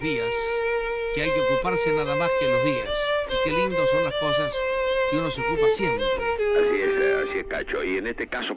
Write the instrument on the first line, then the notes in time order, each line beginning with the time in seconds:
violin
0.00 A#4
1.22 C5
1.64 A#4
2.04 C5
2.85 D5
3.29 C5
3.49 B4
3.70 C5
4.10 D5
4.52 C5
5.36 A#4
5.56 A4
5.77 A#4
5.98 C5
6.18 A#4
6.38 G#4
6.81 G4